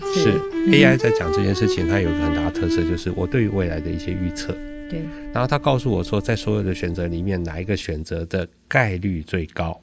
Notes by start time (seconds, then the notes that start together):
0.01 G4
0.52 E4
0.99 A4
1.21 G4
1.51 F#4
1.77 E4
2.03 D4
2.53 E4
3.03 D4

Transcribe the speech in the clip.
是是，是、嗯、AI 在讲这件事情，它有一个很大的特色，就是我对于未来的一些预测。对，然后他告诉我说，在所有的选择里面，哪一个选择的概率最高？